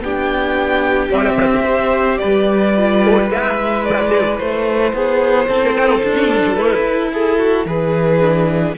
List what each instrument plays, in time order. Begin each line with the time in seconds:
0.00 cello B3, viola D4, violin G4 G5
1.10 cello C4, viola C4, violin E5
1.63 viola G4, violin C5
2.17 violin B4 D5
2.24 cello G3
2.76 viola F4
3.29 cello G#3, viola E4, violin E5
3.84 violin D5
4.38 cello A3, violin C5
4.92 cello B3, violin G#4
5.48 cello C4, violin A4
6.03 cello D4
6.54 cello E4, violin B4
7.12 violin G#4 A4
7.38 violin F#4
7.65 cello E3, violin G#4 B4
8.20 viola D4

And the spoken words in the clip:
mesmo. Olha para dentro. Olhar para dentro é chegar ao fim de um ano e